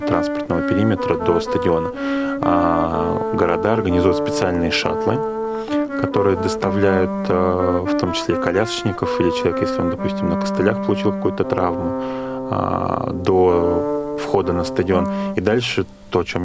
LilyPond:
\new Staff \with { instrumentName = "bassoon" } { \time 4/4 \tempo 4 = 125 d'4 cis'4 b8 a8 b4 | cis'4 d'4 a2 | d2 a4.~ a16 d'16~ | d'16 cis'8 b8 a8 g2 c'16~ |
c'16 d'8 e'8 c'8 f'4 b4 c'16~ | c'8. g2. c16~ | c1 | d2 c4 g4 | }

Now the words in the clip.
транспортного периметра до стадиона. А, города организуют специальные шаттлы, которые доставляют в том числе колясочников или человек, если он, допустим, на костылях получил какую-то травму, а, до входа на стадион. И дальше то, о чем